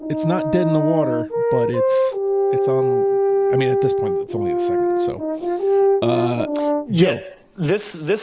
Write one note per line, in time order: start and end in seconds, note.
0.00 1.29 D#4
1.29 1.72 A#4
1.72 2.12 C5
2.12 4.28 G4
4.29 5.15 F4
5.18 5.39 D#4
5.41 5.58 F4
5.58 6.01 G4
6.01 6.33 F4
6.36 6.46 D#4
6.46 6.89 D4